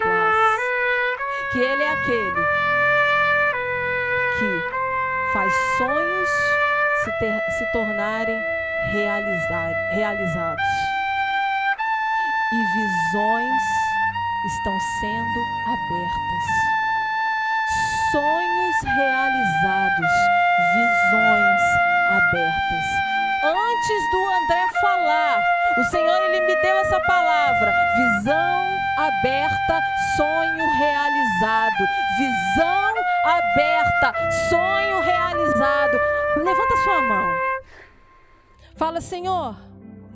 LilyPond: \new Staff \with { instrumentName = "trumpet" } { \time 4/4 \tempo 4 = 51 a'8 b'8 cis''4 d''4 b'4 | c''4 d''4 e''2~ | e''4 g''4 a''2 | ais''2 a''2 |
g''4 f''2 g''4 | ais''4 f''4 dis''4 f''4 | g''2 a''4 g''4 | f''4 e''4 d''4 c''4 | }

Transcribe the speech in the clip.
que Ele é aquele que faz sonhos se, ter, se tornarem realizados. E visões estão sendo abertas. Sonhos realizados, visões abertas. Antes do André falar, o Senhor ele me deu essa palavra: visão aberta, sonho realizado. Visão aberta, sonho realizado. Levanta sua mão. Fala, Senhor,